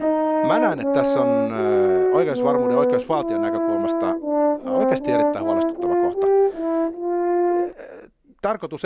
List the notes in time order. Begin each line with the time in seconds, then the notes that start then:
0.00 D#4
0.76 C#4
1.55 F#4
2.28 B3
3.08 E4
4.21 D4
4.63 C4
4.99 D4
5.36 E4
5.77 F4
6.13 G4
6.53 E4
6.92 F4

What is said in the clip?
Mä näen, että tässä on oikeusvarmuuden ja oikeusvaltion näkökulmasta oikeasti erittäin huolestuttava kohta. Tarkoitus